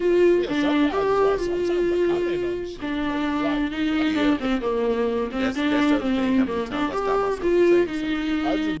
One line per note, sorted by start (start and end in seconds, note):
0.00 0.46 F4
0.48 0.91 D4
0.91 1.37 G4
1.37 2.76 F4
2.81 3.71 D4
3.71 4.14 D#4
4.14 4.37 D4
4.40 4.61 C4
4.61 5.30 A#3
5.31 5.54 C4
5.55 5.99 D4
5.99 6.46 C4
6.47 6.70 A#3
6.72 6.92 D4
6.92 7.38 G4
7.42 7.87 F4
7.87 8.77 D#4